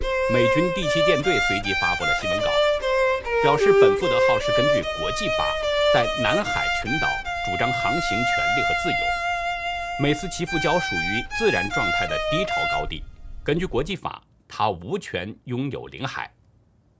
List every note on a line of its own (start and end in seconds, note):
0.02 0.82 C5
0.82 1.22 D5
1.23 1.63 F5
1.63 2.00 G5
2.00 2.20 F5
2.21 2.39 D#5
2.39 2.80 D5
2.81 3.21 C5
3.24 3.59 A#4
3.59 3.99 G4
4.01 4.40 C5
4.40 4.80 D5
4.82 5.63 D#5
5.63 6.03 D5
6.03 6.43 D#5
6.44 6.84 F5
6.85 7.24 G5
7.24 10.46 F5
10.46 11.26 G5
11.30 11.69 G#5
11.69 12.08 F5
12.08 12.47 D#5
12.47 12.87 F5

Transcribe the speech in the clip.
美军第七舰队随即发布了新闻稿，表示本福德号是根据国际法在南海群岛主张航行权利和自由。美斯奇夫礁属于自然状态的低潮高地，根据国际法，它无权拥有领海。